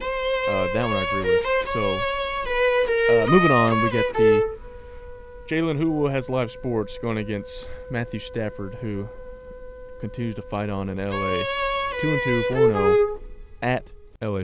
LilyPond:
\new Staff \with { instrumentName = "viola" } { \time 4/4 \tempo 4 = 146 c''2 cis''4 ais'8 c''8 | cis''2 b'4 ais'4 | dis''4 cis''8 b'8 a'4 b'4~ | b'1~ |
b'1~ | b'1~ | b'2. cis''4~ | cis''4 b'4. a'8 gis'4 | }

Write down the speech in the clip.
Uh, that one I agree with. So, uh, moving on, we get the Jalen Hulu has live sports going against Matthew Stafford, who continues to fight on in L.A. Two and two, four and zero at L.A.